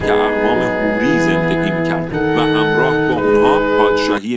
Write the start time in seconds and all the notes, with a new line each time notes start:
0.00 G#3 B3 D#4 G#4
0.53 F#3
1.02 E3
1.08 E4
2.11 D#3 D#4 A4 F#5
3.13 G#3 G#4 B4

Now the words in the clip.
که اقوام هوری زندگی می‌کردن و همراه با اونها پادشاهی